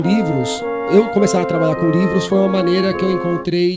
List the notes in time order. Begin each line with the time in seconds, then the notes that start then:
0.00 C4 D#4 A4 F5
0.58 A#3 C#4 A#4
1.14 A3 C4 C5
1.71 F3 A4 D#5
2.29 A#3 C#4 F4 C#5
2.89 G#3 C4